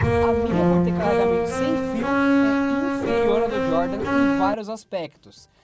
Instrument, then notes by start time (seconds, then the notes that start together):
double bass
0.01 A#3
0.50 F3
1.02 A#3
1.50 C4
2.01 C#4
3.06 A#3
3.50 C4
4.05 C#4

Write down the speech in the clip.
A minha, por ter carregamento sem fio, é inferior à do Jordan em vários aspectos.